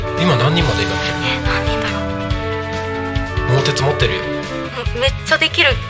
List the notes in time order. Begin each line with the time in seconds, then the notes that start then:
0.00 D3 F#4 A4 D5
0.46 D4 F#4 A4
0.94 D4
1.21 C4
1.41 B3 G4 D5
1.64 A3 A4
1.87 G3 B4 E5
2.32 A3 A4
2.84 C#4
3.28 D3 F#4 D5
4.23 D4
4.46 C4 E4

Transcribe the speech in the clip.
今何人までになってる？何人だろ桃鉄持ってるよ。うめっちゃできる